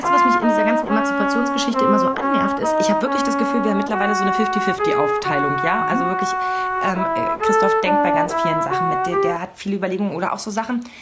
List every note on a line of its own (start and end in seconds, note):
0.03 0.42 F4
0.42 0.85 D#4
0.88 1.73 C#4
1.73 2.16 C4
2.20 2.62 C#4
2.62 3.05 D#4
3.05 3.92 C#4
3.92 4.78 F#4
4.78 5.22 G#4
5.24 6.95 F#4
6.95 7.38 E4
7.40 7.83 A4
7.85 8.28 D4
8.29 8.69 E4
8.69 9.12 F#4
9.12 9.33 G4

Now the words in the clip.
Weißt du, was mich in dieser ganzen Emanzipationsgeschichte immer so annervt ist? Ich habe wirklich das Gefühl, wir haben mittlerweile so eine 50-50-Aufteilung, ja? Also wirklich, ähm, äh, Christoph denkt bei ganz vielen Sachen mit. Der, der hat viele Überlegungen oder auch so Sachen,